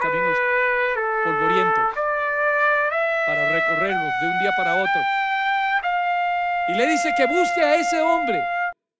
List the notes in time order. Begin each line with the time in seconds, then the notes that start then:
0.00 B4
0.95 A4
1.95 D5
2.90 E5
3.88 F#5
4.84 G5
5.82 F5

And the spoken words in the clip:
caminos polvorientos para recorrerlos de un día para otro. Y le dice que busque a ese hombre